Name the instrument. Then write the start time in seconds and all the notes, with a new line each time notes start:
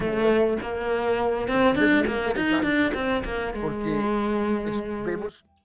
cello
0.00 A3
0.61 A#3
1.48 C4
1.75 D4
2.06 A#3
2.35 D#4
2.63 D4
2.94 C4
3.24 A#3
3.53 G#3